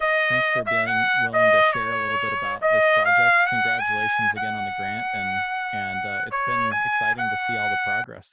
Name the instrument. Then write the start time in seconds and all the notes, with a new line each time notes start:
trumpet
0.00 D#5
0.66 E5
0.86 F#5
1.32 D#5
1.73 C#5
2.61 D#5
3.05 F5
3.46 F#5
3.79 G#5
4.36 F#5
6.30 C#5
6.71 G#5
7.17 F#5